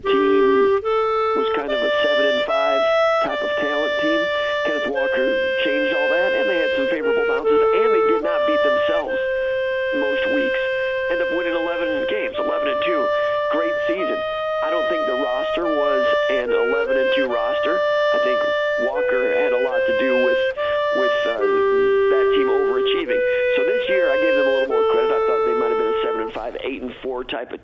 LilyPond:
\new Staff \with { instrumentName = "clarinet" } { \time 4/4 \tempo 4 = 73 g'4 a'4 d''4 e''4 | d''2 c''2~ | c''8 ais'8 a'4 d''4 c''4~ | c''2. d''4~ |
d''4 dis''2 d''4 | ais'8 c''8 d''2 b'4 | c''4 d''4 g'2 | b'4 c''4 a'2 | }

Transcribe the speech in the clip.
team was kind of a seven and five type of talent team. Kenneth Walker changed all that, and they had some favorable bounces, and they did not beat themselves most weeks. End up winning 11 games, 11 and two. Great season. I don't think the roster was an 11 and two roster. I think Walker had a lot to do with with uh, that team overachieving. So this year, I gave them a little more credit. I thought they might have been a seven and five, eight and four type of